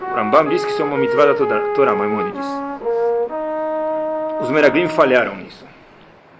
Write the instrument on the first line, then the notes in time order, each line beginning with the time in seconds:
trombone
0.00 F#4
0.45 G#4
0.94 A#4
1.40 G#4
2.33 C#4
2.82 A#3
3.29 D#4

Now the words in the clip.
O Rambam diz que isso é uma mitzvah da Torá, Maimonides. Os Meraglim falharam nisso.